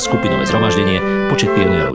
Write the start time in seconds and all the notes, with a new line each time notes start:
0.00 A3 C5 F5
0.06 C4
0.25 G3 E5
0.46 F3 A4 D5
0.95 G3 G4 B4
1.44 A3 C5 E5
1.65 B4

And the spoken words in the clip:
skupinové zhromaždenie, počet pionierov